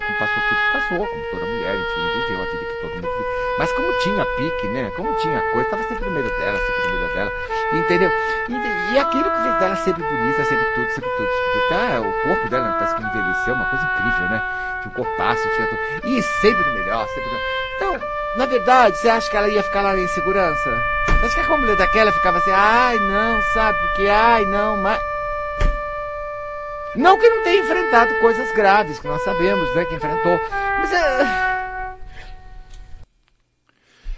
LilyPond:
\new Staff \with { instrumentName = "oboe" } { \time 4/4 \tempo 4 = 60 gis'4 ais'2 b'4~ | b'4 a'4 b'4. a'8~ | a'8 gis'8 e'4 a'4 b'4 | a'8 e'8 fis'2 a'4 |
d''4 c''4 d''2~ | d''1~ | d''2. a'4~ | a'4 b'4 a'8 g'8 fis'4 | }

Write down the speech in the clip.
Como passou tudo que passou, como toda mulher, enfim, viveu a vida que todo mundo vive. Mas como tinha pique, né? Como tinha coisa, estava sempre no melhor dela, sempre no melhor dela, entendeu? E, e aquilo que fez dela sempre bonita, sempre tudo, sempre tudo, sempre tudo. Até o corpo dela parece que envelheceu, uma coisa incrível né? Tinha um corpaço, tinha tudo. E no melhor, sempre no melhor. Então, na verdade, você acha que ela ia ficar lá em segurança? Você acha que a mulher daquela ficava assim, ai, não, sabe, porque, ai, não, mas. Não que não tenha enfrentado coisas graves, que nós sabemos, né, que enfrentou. Mas é.